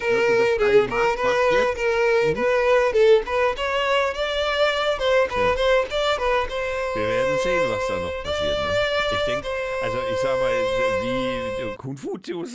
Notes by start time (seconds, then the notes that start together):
0.00 A#4
0.58 G#4
0.90 A#4
1.16 B4
1.75 A#4
2.35 B4
2.93 A4
3.26 B4
3.56 C#5
4.14 D5
4.98 C5
5.29 B4
5.56 C5
5.90 D5
6.17 B4
6.49 C5
8.24 D5
9.43 C5